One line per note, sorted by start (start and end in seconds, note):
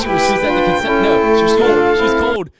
0.00 0.41 E4
0.00 0.42 G4
0.00 0.81 B4
0.00 1.56 G5
0.41 0.80 D4
0.41 0.82 F4
0.83 1.22 C#4
0.83 1.60 E4
0.83 2.36 A4
1.22 1.61 A3
1.59 1.97 D4
1.59 1.95 F4
1.59 2.36 F5
1.95 2.36 C4
1.95 2.34 E4